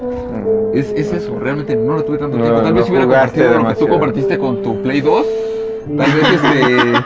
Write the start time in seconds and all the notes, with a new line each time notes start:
0.00 B3
0.42 A3
0.84 G#3
1.66 A3
2.49 A#3
3.34 B3
3.75 A3
4.17 G3
5.00 A3
5.85 D3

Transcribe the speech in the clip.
Mm, Es, es eso, realmente no la tuve tanto No, tiempo. Tal no vez si hubiera compartido lo que tú compartiste con tu Play 2, tal vez este.